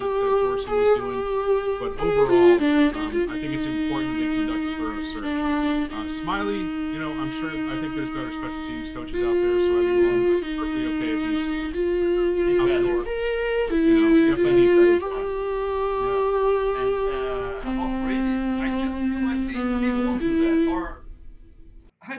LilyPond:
\new Staff \with { instrumentName = "viola" } { \time 4/4 \tempo 4 = 92 g'4 gis'8 g'4. gis'8 f'8 | d'8 dis'16 f'16 dis'2. | d'4 dis'2.~ | dis'2 f'2 |
dis'2 f'2 | ais'4 e'4 f'4 g'4~ | g'2. c'4~ | c'2 b4 e'4 | }